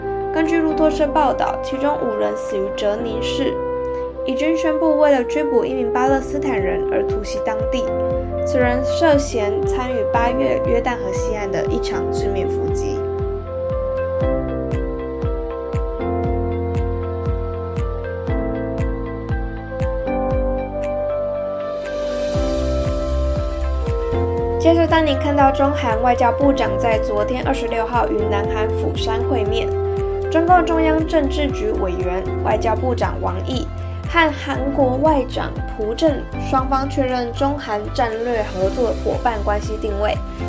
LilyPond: \new Staff \with { instrumentName = "horn" } { \time 4/4 \tempo 4 = 58 g'4 c''2 b'4 | c''4 ais'8 gis'8 g'4 c''4 | d''4 g'8 c''4 b'8 g'4~ | g'4 c''4 ais'2~ |
ais'2. c''4 | d''2. ais'4 | dis''8 d''8 c''4. ais'8 a'4 | g'4. a'8 fis'2 | }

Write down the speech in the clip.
根据路透社报道，其中五人死于哲尼市。以军宣布，为了追捕一名巴勒斯坦人而突袭当地，此人涉嫌参与八月约旦河西岸的一场致命伏击。接着，当您看到中韩外交部长在昨天二十六号与南韩釜山会面，中共中央政治局委员、外交部长王毅和韩国外长朴正双方确认中韩战略合作伙伴关系定位。